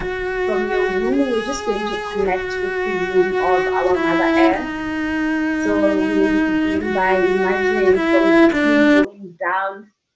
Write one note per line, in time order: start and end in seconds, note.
0.00 1.12 F#4
1.13 2.26 G#4
2.26 3.95 F#4
3.95 4.51 E4
4.54 6.80 D#4
6.81 7.94 F#4
7.95 8.51 E4
8.52 9.05 D4